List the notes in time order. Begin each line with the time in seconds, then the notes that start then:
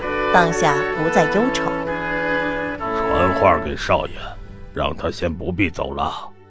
0.00 D3 F#4 B4 D5
0.49 A4 C#5
0.92 E3 B3 B4
1.40 C#4 A4
1.85 D4 G#4 B4
2.79 A2 C#4 E4 A4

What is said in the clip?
当下不再忧愁。传话给少爷，让他先不必走了，